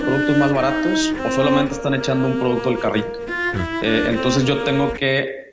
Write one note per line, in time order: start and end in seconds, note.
0.00 0.55 D4
0.58 1.13 D#4
1.18 1.67 C4
1.67 3.28 A#3
3.28 3.55 F4
3.57 3.84 E4
3.84 4.11 D4
4.14 4.41 C4
4.41 4.95 A#3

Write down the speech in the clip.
productos más baratos o solamente están echando un producto del carrito. Eh, entonces yo tengo que